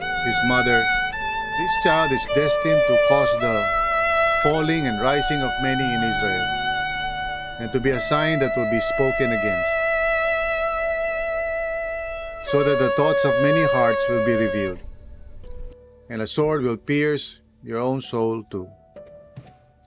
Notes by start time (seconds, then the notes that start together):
0.00 F#5
1.12 A5
2.27 D5
3.40 E5
4.53 F#5
7.93 E5
12.46 C#5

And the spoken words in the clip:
his mother, this child is destined to cause the falling and rising of many in Israel, and to be a sign that will be spoken against, so that the thoughts of many hearts will be revealed, and a sword will pierce your own soul too.